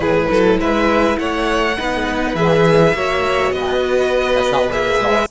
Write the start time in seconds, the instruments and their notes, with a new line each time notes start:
0.00 cello E3, viola E4, violin G#4 B4
0.30 cello F#3, violin A4
0.57 cello G#3, violin B4 E5
1.18 cello A3, violin C#5 F#5
1.78 cello B3, viola D#4, violin B4
2.34 cello E3, viola G#4, violin E5
2.94 cello A#3, viola F#4, violin C#5
3.51 cello B3, violin B4 D#5
4.70 cello A#3, viola G#4, violin E5
4.99 cello G#3